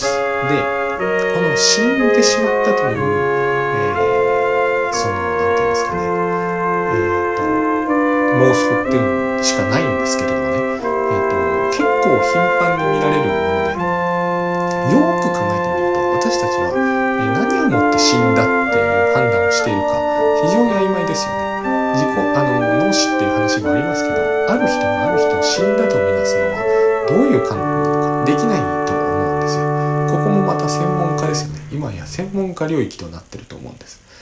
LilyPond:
<<
  \new Staff \with { instrumentName = "trumpet" } { \time 4/4 \tempo 4 = 61 f''4 dis''2 cis''4 | f''4 cis''4 c''2 | d''4 e''2 c''4 | f''4 g''4 a''2~ |
a''4 g''4 f''2 | ais''2 a''4 g''4 | fis''4 g''8 fis''8 e''2 | d''1 | }
  \new Staff \with { instrumentName = "horn" } { \time 4/4 cis''2 c''4 gis'4 | c''4 ais'4 a'2 | b'4 c''2 g'4 | c''4 ais'4 c''2~ |
c''4. ais'8 a'4 d''4~ | d''2 dis''8 d''4 c''8 | d''2. cis''4 | a'1 | }
  \new Staff \with { instrumentName = "trombone" } { \time 4/4 gis'4 ais'4 gis'8 fis'8 f'4~ | f'1~ | f'4 g'2 e'4 | f'4. e'8 f'2~ |
f'4 g'4 f'4 ais'4 | d'4 g'2. | a'4 d'4 b'4 a'8 g'8 | fis'1 | }
  \new Staff \with { instrumentName = "tuba" } { \time 4/4 cis'4 fis4 gis4 cis4 | a4 ais4 f4 f'8 dis'8 | d'4 c'2 ais4 | a4 g4 f2 |
f'4 c'4 d'8 c'8 ais4~ | ais8 a8 g4 c'8 d'8 dis'4 | d'8 a8 b8 a8 g4 a4 | d1 | }
>>